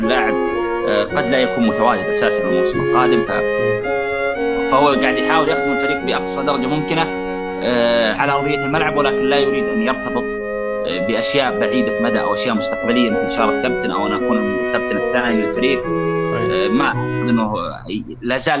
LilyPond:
<<
  \new Staff \with { instrumentName = "trumpet" } { \time 4/4 \tempo 4 = 110 cis''2 fis''4 dis''4~ | dis''4 cis''4 dis''4 f''4 | fis''4 dis''4 f''4 fis''4~ | fis''2. f''4 |
dis''1 | e''4 dis''2 e''4 | fis''4. e''8 dis''2 | e''8 dis''8 cis''2 b'4 | }
  \new Staff \with { instrumentName = "horn" } { \time 4/4 gis'4 ais'8 c''8 cis''2 | c''4 gis'4 c''4 cis''4 | ais'4 gis'2 ais'4~ | ais'2. gis'4~ |
gis'2. c''4 | cis''4 c''2 cis''4~ | cis''4 b'8 ais'8 b'2~ | b'2~ b'8 ais'8 fis'4 | }
  \new Staff \with { instrumentName = "viola" } { \time 4/4 f'2 ais'4 gis'4~ | gis'8 fis'8 f'4 gis'2 | cis'4 dis'4 cis'2~ | cis'1 |
c'2. gis'4~ | gis'1 | cis'4 fis'2. | e'8 fis'8 gis'4 fis'8. e'16 dis'4 | }
  \new Staff \with { instrumentName = "tuba" } { \time 4/4 cis'8 c'8 ais4 fis4 gis4~ | gis4 cis4 gis4 cis'4 | ais4 c'4 cis'4 fis4~ | fis2. cis4 |
gis1 | cis'4 gis2 cis'8 b8 | ais8 gis8 fis4 b4. ais8 | gis8 fis8 e4 fis4 b,4 | }
>>